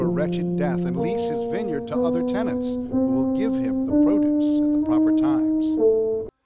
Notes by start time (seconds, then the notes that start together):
0.00 F3
0.96 A#3
1.92 B3
2.91 C4
3.90 D4
4.81 D#4
5.77 A3